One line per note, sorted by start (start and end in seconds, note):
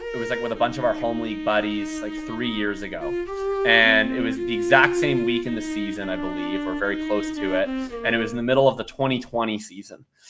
0.00 0.54 A#4
0.54 3.00 D#4
3.00 3.26 F4
3.26 3.81 G4
3.83 4.36 C4
4.36 5.44 F4
5.44 5.99 D#4
6.01 6.83 D4
6.83 7.35 D#4
7.35 7.63 D4
7.63 7.90 C4
7.90 8.44 A#3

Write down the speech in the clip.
It was like with a bunch of our home league buddies, like three years ago and it was the exact same week in the season, I believe, or very close to it. And it was in the middle of the 2020 season.